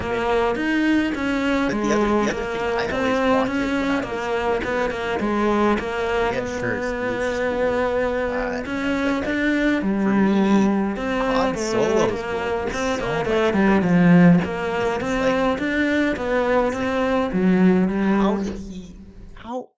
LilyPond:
\new Staff \with { instrumentName = "cello" } { \time 4/4 \tempo 4 = 104 ais4 dis'4 cis'4 gis4 | ais4 c'4 cis'4 ais4 | b8 ais8 gis4 ais4 b4~ | b2. cis'4 |
d'4 g2 c'4 | a4 ais4 c'8 ais8 a8 g8 | f4 ais4 c'4 d'4 | b4 c'4 fis4 g4 | }